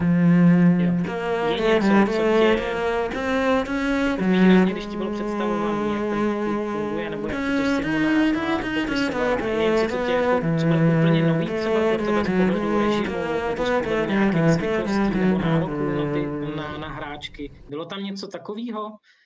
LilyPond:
\new Staff \with { instrumentName = "cello" } { \time 4/4 \tempo 4 = 115 f2 ais4 a8 g8 | a4 ais4 c'4 cis'4 | fis4 gis2.~ | gis2 cis'4 dis'4 |
e'8 dis'8 cis'8 b8 a4 b4 | e2 a4 gis8 fis8 | gis4 ais4 b8 a8 g8 e8 | a8 g8 fis8 e8 d2 | }